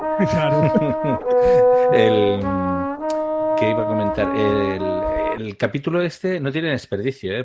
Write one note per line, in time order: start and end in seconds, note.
0.00 1.20 D#4
1.21 2.40 B3
2.40 2.98 C#4
2.98 4.17 D#4
4.17 4.77 C#4
4.77 5.37 D#4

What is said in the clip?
Claro. el, ¿Qué iba a comentar? El, el capítulo este no tiene desperdicio, ¿eh?